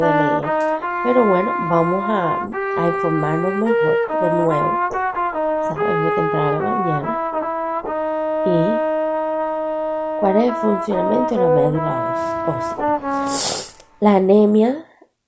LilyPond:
\new Staff \with { instrumentName = "trombone" } { \time 4/4 \tempo 4 = 143 d'4 dis'4 f'2~ | f'2 g'2~ | g'8. ais'4 dis'4 f'4 fis'16~ | fis'16 f'8 dis'4 gis'2 fis'16~ |
fis'8. e'8. dis'16 e'4 dis'4~ dis'16~ | dis'1~ | dis'4 e'4 dis'4 b4 | e'2~ e'8 d'8 cis'4 | }